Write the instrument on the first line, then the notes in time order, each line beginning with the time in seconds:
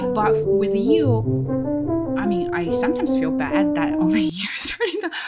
tuba
0.00 B3
0.22 A3
0.45 G3
0.85 A3
1.03 A2
1.24 C3
1.48 C4
1.64 D4
1.87 E4
2.06 C4
2.24 F4
2.67 B3
3.06 C4
3.50 D4
3.90 D#4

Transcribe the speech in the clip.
But with you, I mean, I sometimes feel bad that only you're starting to,